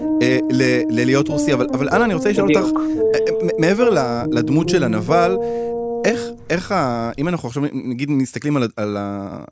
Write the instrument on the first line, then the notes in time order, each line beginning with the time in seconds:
tuba
0.00 D#4
1.28 D4
1.68 C4
1.91 A#3
2.12 C4
2.35 D4
2.54 D#4
2.95 A3
3.77 A#3
4.21 D#3
4.64 F3
5.07 A#3